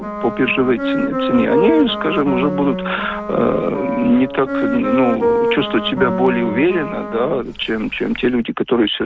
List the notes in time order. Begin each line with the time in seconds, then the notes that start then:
0.00 G#3
0.75 C#4
1.10 C4
1.47 A#3
1.86 G#3
2.25 F#3
2.97 G#3
3.71 C#3
4.44 C#4
4.81 C4
5.19 A#3
5.56 G#3
5.95 F#3
6.67 G#3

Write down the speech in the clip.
по биржевой цене, они, скажем, уже будут э, не так, ну, чувствовать себя более уверенно, да, чем, чем те люди, которые все